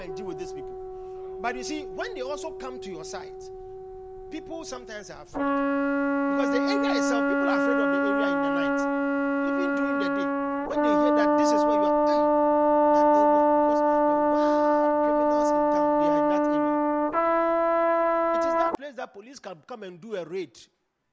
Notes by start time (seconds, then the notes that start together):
0.00 F#4
5.34 C#4
10.71 D4
17.13 E4